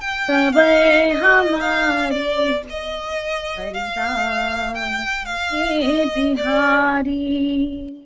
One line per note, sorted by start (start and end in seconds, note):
0.00 0.52 G5
0.52 1.05 F5
1.09 1.60 D#5
1.60 2.10 F5
2.10 2.63 D5
2.69 3.73 D#5
3.73 4.74 F5
4.74 5.25 G5
5.25 5.78 F5
5.81 6.33 D#5
6.36 6.89 D5